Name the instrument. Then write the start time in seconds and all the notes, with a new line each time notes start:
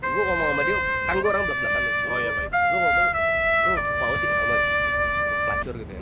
trumpet
0.02 C5
1.23 D5
2.52 F5
3.14 E5
3.76 D5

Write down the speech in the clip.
Gue ngomong sama dia kan gue orang belak belakan tuh. Oh iya baik. Lu ngomong lu mau sih sama pelacur gitu ya.